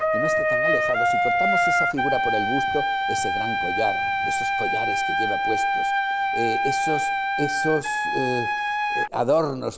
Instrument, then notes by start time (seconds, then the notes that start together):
trumpet
0.00 D#5
0.94 F5
1.96 G5
7.83 G#5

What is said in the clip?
que no está tan alejado, si cortamos esa figura por el busto, ese gran collar, esos collares que lleva puestos, eh, esos, esos eh, adornos